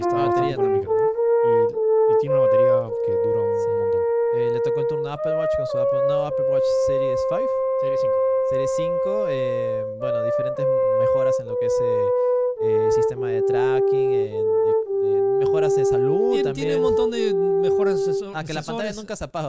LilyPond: \new Staff \with { instrumentName = "horn" } { \time 4/4 \tempo 4 = 105 f'4 g'8 a'8 ais'4 a'4 | c''4 ais'2.~ | ais'4 dis''4 cis''4 c''4~ | c''1~ |
c''4. d''4 c''4. | b'2 a'4 g'4~ | g'4 a'4 g'2~ | g'4 a'4 g'2 | }